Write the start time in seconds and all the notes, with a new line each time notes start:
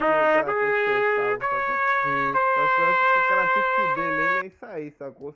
0.00 D#4
0.47 G#4
1.40 C#5
2.34 C5
3.96 C#5